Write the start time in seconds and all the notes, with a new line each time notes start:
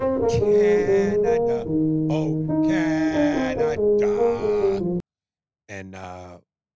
0.00 C4
0.21 A#3
0.40 G#3
0.86 G3
1.05 G#3
1.23 A#3
1.65 D#3
2.48 D#4
3.14 D4
3.35 C4
3.56 A#3
3.76 G#3
4.17 A#3
4.40 G#3
4.59 G3
4.79 F3